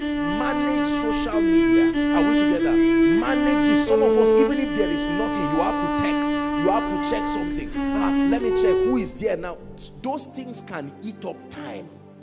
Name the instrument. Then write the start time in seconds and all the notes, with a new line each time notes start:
viola
0.00 D4
1.32 E4
1.93 D4
2.59 E4
3.25 D4
3.87 A3
4.49 D4
7.74 C#4
8.40 F#4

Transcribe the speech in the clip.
Manage social media. Are we together? Manage this. Some of us even if there is nothing you have to text. You have to check something. Ah let me check who is there now. Those things can eat up time.